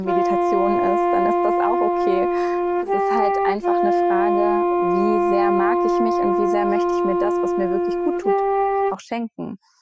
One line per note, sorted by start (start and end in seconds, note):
0.03 2.84 F4
2.84 3.56 G4
3.58 8.21 F4
8.21 8.92 G4